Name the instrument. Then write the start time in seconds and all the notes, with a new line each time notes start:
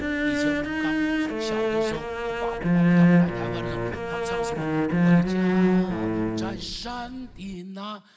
cello
0.00 D4
0.64 D#4
1.29 A3
1.95 A#3
2.63 F3
3.27 A#2
3.94 A#3
4.56 D#3
4.92 F3
5.24 F#3
5.88 A2